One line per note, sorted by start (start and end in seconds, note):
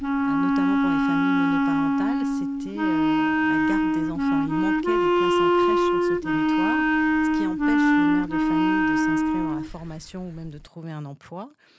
0.00 2.74 C#4
2.74 4.12 D#4
4.13 4.46 C#4
4.46 4.81 D#4
4.82 6.20 F4
6.21 7.57 D#4
7.57 8.26 D4
8.27 9.65 D#4